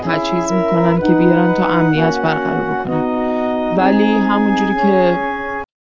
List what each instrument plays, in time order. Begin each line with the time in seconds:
0.00 tuba C#4, saxophone E4, flute G#4, clarinet E5
0.49 flute A#4
0.96 saxophone D#4, tuba D#4, flute B4, clarinet F#5
1.92 tuba A#3, saxophone C#4, flute F#4
2.85 tuba B3, saxophone D#4, clarinet D#5
3.76 tuba C4, flute G#4, clarinet G#5
4.73 tuba C#4, saxophone C#4